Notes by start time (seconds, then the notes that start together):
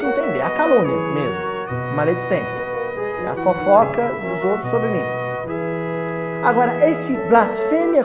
0.00 A#3 F#4 C#5 F#5
0.22 E5
0.42 B3 B4 D#5
0.84 E3 G#4 C#5
1.26 F#3 F#4 A#4
1.66 B2 B4 D#5
2.55 B3
2.73 A#3
2.95 G#3 G#4
3.18 F#3
3.35 E3 F#4 F#5
3.57 D#3
3.75 C#3 G#4 E5
3.99 E4 A#4
4.11 G#4
4.18 F#3 C#4 A#4
4.40 F#4
4.61 B2 B4 D#5
5.44 E3 G#4 E5
7.12 C#4 A4
7.33 B3 D5
7.54 A3 C#5
7.76 G4 B4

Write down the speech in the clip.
de entender. É a calúnia mesmo. Maledicência. É a fofoca dos outros sobre mim. Agora, esse blasfêmia